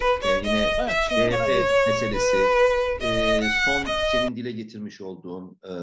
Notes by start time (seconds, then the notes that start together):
0.00 B4
0.21 C#5
0.44 D#5
0.87 E5
1.09 D#5
1.31 C#5
2.12 B4
3.00 D#5
3.41 F#5
3.86 D#5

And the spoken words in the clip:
e, yine ha, CHP meselesi, son senin dile getirmiş olduğun